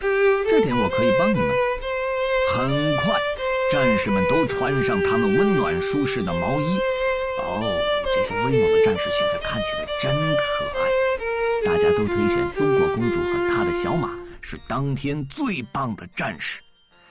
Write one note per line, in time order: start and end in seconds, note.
0.01 0.44 G4
0.44 0.67 A4
0.70 0.90 B4
0.90 1.34 C5
1.34 1.78 B4
1.81 2.68 C5
2.68 3.35 D5
3.37 4.04 C5
4.06 4.47 B4
4.47 6.26 G4
6.27 7.61 C5
7.61 8.04 D5
8.04 8.26 C5
8.29 8.51 A#4
8.51 8.95 A4
8.95 9.39 D5
9.41 9.85 D#5
9.87 10.73 D5
10.73 11.17 C5
11.19 11.61 A#4
11.61 12.06 G#4
12.07 12.51 F4
12.55 13.00 G4
13.00 14.34 F4